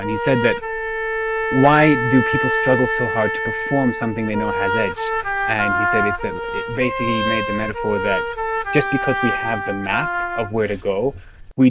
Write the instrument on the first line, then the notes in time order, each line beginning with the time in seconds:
oboe
0.00 A#4
0.61 A4
4.32 A#4
4.96 A4
5.23 G4
5.57 F4
6.18 A#4
6.80 C5
7.74 A#4
8.36 A4
8.64 G4
9.89 F4